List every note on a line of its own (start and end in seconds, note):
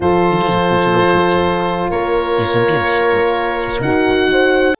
0.00 1.89 F3
0.00 3.79 F4
0.00 1.91 A4
0.00 1.90 C5
1.90 3.81 A#3
1.90 4.29 A#4
1.90 3.81 C#5
3.81 4.75 D#4
3.81 4.75 F#4
3.81 4.75 F#5
4.32 4.75 C5